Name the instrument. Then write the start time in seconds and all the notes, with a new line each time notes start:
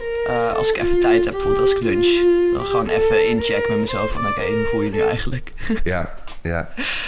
viola
0.00 A#4
0.52 A4
0.78 F4
1.32 G4
1.82 F4
2.59 G4
2.86 A4
3.37 A#4
3.87 C5
4.16 D5
4.39 A#4
4.92 A4